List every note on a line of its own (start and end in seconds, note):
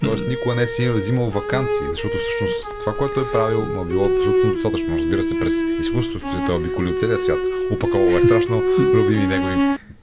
0.01 1.31 A#4
1.31 1.96 G#4
1.97 2.62 A#4
2.62 3.90 G#4
3.90 4.54 F#4
4.54 6.17 E4
6.21 6.51 C#4
6.51 7.82 F#4
7.82 8.46 F4
8.46 9.12 F#4
9.14 9.76 C#4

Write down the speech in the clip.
Тоест, никога не е си взимал вакансии, защото всъщност това, което е правил, му е било абсолютно достатъчно. Разбира се, през изкуството си той е обиколил целия свят. Опаковал е страшно любими негови